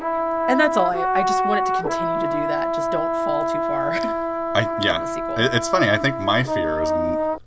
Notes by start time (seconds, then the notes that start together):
0.00 E4
0.92 F#4
1.86 E4
6.46 D#4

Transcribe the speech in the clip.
and that's all i i just want it to continue to do that just don't fall too far I yeah. the sequel. It's funny. I think my fear is m-